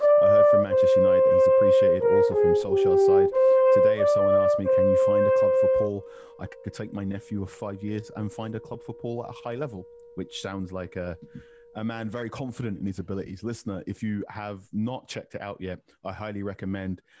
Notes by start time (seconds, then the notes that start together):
0.00 D5
0.69 C5
2.00 A#4
2.31 G#4
2.68 G4
3.31 C5
3.96 D5
4.64 C5
5.93 A#4